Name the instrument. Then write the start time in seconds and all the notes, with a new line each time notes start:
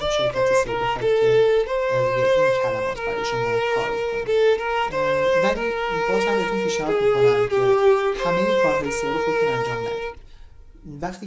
violin
0.00 D5
0.33 C5
0.66 A#4
1.01 A4
1.66 C5
2.95 A#4
4.26 A4
4.58 A#4
4.91 C5
5.55 A#4
6.86 G#4
7.50 G4
8.18 C5
8.83 A#4